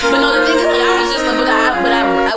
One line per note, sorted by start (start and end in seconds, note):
0.00 1.14 A#3
0.00 0.30 C#4
0.00 0.54 F4
0.00 0.27 A#4
0.30 0.57 D#4
0.30 0.59 C5
0.54 1.14 F4
0.54 1.41 A#4
0.54 1.14 C#5
1.14 1.72 C4
1.14 1.72 D#4
1.14 1.71 D#5
1.44 1.72 A4
1.71 2.31 C#4
1.71 2.00 F4
1.71 2.01 G#4
1.71 2.29 F5
2.00 2.29 F#4
2.00 2.31 A#4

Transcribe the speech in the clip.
But no, the thing is, like, I was just like, but I, but I, I